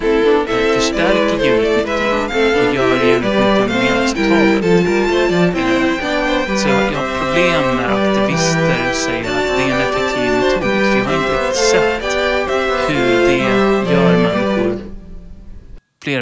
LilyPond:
<<
  \new Staff \with { instrumentName = "violin" } { \time 4/4 \tempo 4 = 130 a'4 e''4 d''4 c''8 d''8 | e''4 f''4 e''4 d''4 | f''4 g''4 a''2 | g''2~ g''8 f''8 e''4~ |
e''4 d''4 g''2 | a''4 g''8 a''4. g''4 | e''4 f''4 g''4 e''4 | f''4 e''4 d''2 | }
  \new Staff \with { instrumentName = "violin" } { \time 4/4 e'4 a'4 b'4 a'4 | b'4 a'4 g'8 a'8 b'4 | c''4 ais'4 a'8 ais'8 c''8 d''8 | c''4 d''8 c''8 b'4 c''4~ |
c''4 b'2. | d''2~ d''8 c''8 b'4 | c''2 d''4 c''4~ | c''2. b'4 | }
  \new Staff \with { instrumentName = "viola" } { \time 4/4 c'8 d'8 e'2.~ | e'8 d'8 c'8 d'8 e'8 f'8 g'4 | c'4 e'4 f'2 | e'4 d'4 g'2~ |
g'1 | fis'4 g'4 fis'4 g'4~ | g'4 a'4 g'2 | f'4 g'4 a'4 g'8 f'8 | }
  \new Staff \with { instrumentName = "cello" } { \time 4/4 a8 b8 c'4 gis4 a4 | gis4 a8 b8 c'4 g4 | a4 g4 f8 g8 a8 f8 | c'4 b4 g4 c'4~ |
c'4 g4 e4 e'4 | d'8 c'8 b8 c'8 d'4 g4 | c'8 b8 a4 b4 c'8 b8 | a4 g4 f4 g4 | }
>>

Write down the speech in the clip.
eh, förstärker djurutnyttjande och gör djurutnyttjande mer acceptabelt. Eh, så jag har, jag har, problem när aktivister säger att det är en effektiv metod. För jag har inte riktigt sett hur det gör människor fler